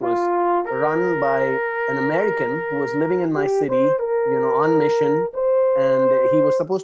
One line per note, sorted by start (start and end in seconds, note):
0.01 0.65 F4
0.65 3.32 A#4
3.34 3.67 G4
3.68 3.99 C5
3.99 5.32 A#4
5.33 6.67 C5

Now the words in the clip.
was run by an American who was living in my city, you know, on mission. And he was supposed